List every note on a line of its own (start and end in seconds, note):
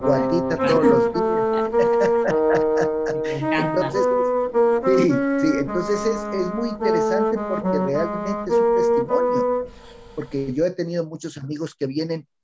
0.00 0.57 C3
0.57 0.81 C4
0.81 1.09 A#3
1.13 1.70 A3
1.71 2.27 A#3
2.27 3.39 D#3
3.39 3.92 D#4
3.92 4.49 B3
4.53 4.81 A#3
4.82 5.07 C4
5.07 5.64 C#4
5.67 6.79 G#3
6.79 7.34 A3
7.34 7.62 G#3
7.62 7.91 F#3
7.93 8.48 G#3
8.48 9.05 A#3
9.07 9.64 B3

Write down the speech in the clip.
Guatita todos los días. me encanta. Entonces, sí, sí, entonces es, es muy interesante porque realmente es un testimonio, porque yo he tenido muchos amigos que vienen